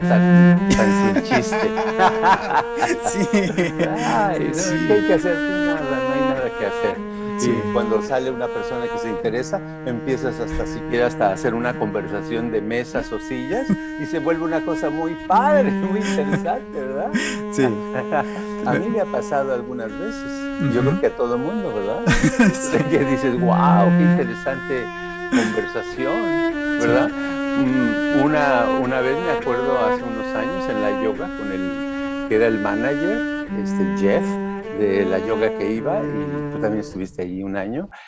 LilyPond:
\new Staff \with { instrumentName = "cello" } { \time 4/4 \tempo 4 = 52 f8 g8 a4 ais4 dis4 | dis'8 d'8 c'8 ais8 gis4 ais4 | dis2.~ dis16 dis'8.~ | dis'4~ dis'16 g4 gis4.~ gis16~ |
gis4~ gis16 cis'4 ais4 c'8.~ | c'16 f8. f'4. e'8 d'8 cis'8 | d'8 c'8 ais8 b8 c'4 cis'4 | d'4 g4 a4 d4 | }